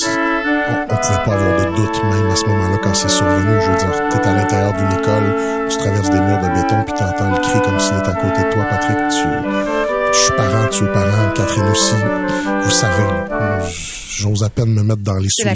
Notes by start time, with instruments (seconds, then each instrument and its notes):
0.00 bassoon C#4, clarinet E4, oboe A4, flute E5
0.42 clarinet D4, bassoon D4, flute F#5
0.85 bassoon G#3, clarinet B3, oboe B4, flute E5
1.27 bassoon E3, clarinet E4, oboe G#4, flute D5
1.70 bassoon A3, oboe A4, flute C#5
2.80 bassoon G3
2.99 bassoon F#3, clarinet D4, flute D5
3.23 bassoon D3
3.43 bassoon A3, flute E5
3.60 clarinet C#4
3.84 bassoon D3, clarinet D4, flute F#5
4.08 bassoon E3
4.27 bassoon F#3
4.51 bassoon D3
4.69 bassoon A3, clarinet C#4, flute E5
6.01 bassoon D4, clarinet D4, flute F#5
6.41 bassoon C#4, clarinet E4, flute G5
6.85 bassoon D4, clarinet D4, flute F#5
7.28 bassoon B3, oboe B4
7.69 bassoon G3, flute E5
8.12 bassoon A3, clarinet C#4, oboe A4
8.56 bassoon D3, clarinet D4, flute F#5
9.42 bassoon G3, oboe B4, flute D5
9.65 bassoon A3, oboe C5
9.85 bassoon B3, clarinet G4, oboe D5
10.27 bassoon C4, flute E5
10.51 oboe C5
10.70 bassoon G3, oboe B4, flute D5
11.13 bassoon G#3, clarinet E4, flute E5
11.37 flute D5
11.55 bassoon A3, oboe A4, flute C5
11.78 bassoon G3
11.98 bassoon F#3, clarinet D4, flute D5
12.21 flute C5
12.43 bassoon G3, oboe G4, flute B4
12.64 bassoon F3
12.84 bassoon E3, clarinet G3, flute C5
13.27 bassoon D3, clarinet A3, oboe F#4, flute D5